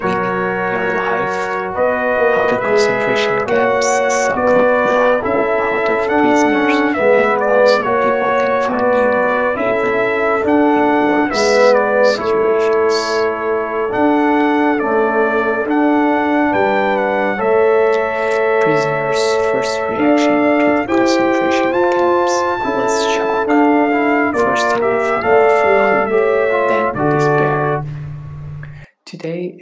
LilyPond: <<
  \new Staff \with { instrumentName = "trumpet" } { \time 4/4 \tempo 4 = 69 cis''2 dis''4 e''4 | fis''4 d''4 e''4 fis''4 | e''8 d''8 cis''4 d''4 e''4 | fis''4 e''8 d''8 cis''2 |
fis''4 d''4 fis''4 g''8 fis''8 | e''2. f''4 | g''4 a''2 f''4 | d''8 e''8 f''4 e''4 d''4 | }
  \new Staff \with { instrumentName = "horn" } { \time 4/4 ais'2 b'2 | cis''4 b'4 a'2 | b'4 cis''4 b'4 a'4~ | a'4 b'4 a'2~ |
a'2. b'4 | cis''2. d''4 | c''2 a'2 | ais'4 d''4 cis''4 a'4 | }
  \new Staff \with { instrumentName = "trombone" } { \time 4/4 fis'2. gis'4 | fis'2 e'4 d'8 cis'8 | b4 fis'2 e'4 | d'4 b4 e'2 |
d'4 a4 d'2 | a'1 | g'4 f'4 e'4 d'8 e'8 | f'8 g'8 a'4 g'8 f'8 fis'4 | }
  \new Staff \with { instrumentName = "tuba" } { \time 4/4 fis2 b8 ais8 gis4 | ais4 b4 cis'4 d'4 | gis4 ais4 b4 cis'4 | d'4 gis4 a2 |
d'4 cis'4 d'4 g4 | a2. d'4 | e'4 f'4 cis'4 d'4 | ais4 a8 g8 a4 d4 | }
>>